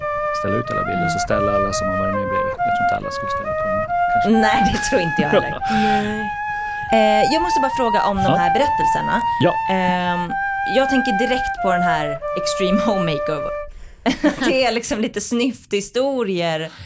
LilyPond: \new Staff \with { instrumentName = "flute" } { \time 4/4 \tempo 4 = 140 d''4. dis''8 f''4 d''4 | dis''4 c''4 f''4 cis''4 | dis''4 f''4 g''4 gis''4~ | gis''4 g''4 gis''2 |
g''4 a''4 ais''4 g''4 | a''4 ais''4 a''2 | g''2. f''4 | e''8 d''2.~ d''8 | }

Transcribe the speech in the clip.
ställa ut alla bilder och så ställa alla som har varit med bredvid. Jag tror inte alla skulle ställa upp på det men kanske. Nej, det tror inte jag heller. Nej. Eh, jag måste bara fråga om de Ja. här berättelserna. Ja. Ehm, jag tänker direkt på den här Extreme Home Makeover. det är liksom lite snyfthistorier.